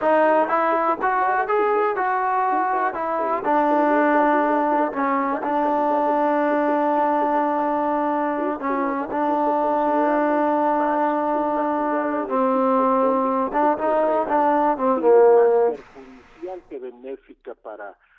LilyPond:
\new Staff \with { instrumentName = "trombone" } { \time 4/4 \tempo 4 = 122 dis'4 e'4 fis'4 gis'4 | fis'2 e'4 d'4~ | d'2 cis'4 d'4~ | d'1~ |
d'4. cis'4 d'4.~ | d'1~ | d'4 c'2~ c'8 d'8 | dis'4 d'4 c'8 ais4. | }